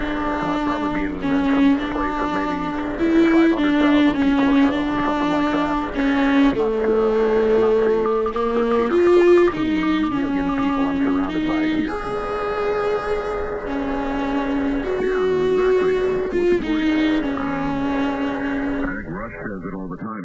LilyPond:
\new Staff \with { instrumentName = "viola" } { \time 4/4 \tempo 4 = 101 d'2 cis'4 d'4~ | d'4 e'4 d'4 cis'4 | d'2 cis'4 a4~ | a2 ais4 f'4 |
dis'4 cis'2 dis'4 | gis'2. cis'4~ | cis'4 fis'2~ fis'8 f'8 | dis'4 cis'2. | }